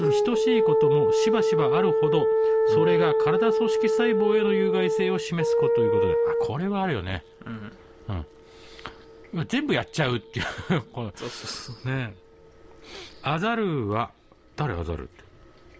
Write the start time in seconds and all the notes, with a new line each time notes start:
0.00 G#4
0.32 A4
5.37 A#4
6.55 A4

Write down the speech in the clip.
等しいこともしばしばあるほど、それが体組織細胞への有害性を示すことということで、あ、これはあるよね。うん。うん。全部やっちゃうっていう。このそうそうそう。ねアザルは、誰アザルって？